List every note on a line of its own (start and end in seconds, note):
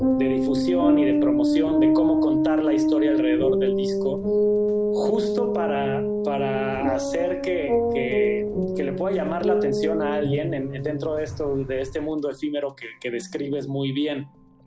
0.00 0.79 C4
0.79 1.65 D4
1.66 3.37 D#4
3.40 4.22 G3
4.22 6.79 G#3
6.83 7.67 C#4
7.67 8.09 A#3
8.09 8.52 G#3
8.55 9.41 F#3
9.41 10.24 G#3
10.24 11.09 C#3